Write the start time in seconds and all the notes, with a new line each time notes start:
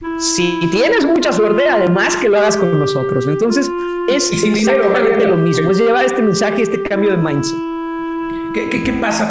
0.01 E4
1.17 F4
2.32 G4
3.46 F4
4.60 G4
6.91 E4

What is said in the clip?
si tienes mucha suerte, además que lo hagas con nosotros. Entonces, es exactamente lo mismo, es llevar este mensaje, este cambio de mindset. ¿Qué, qué, qué pasa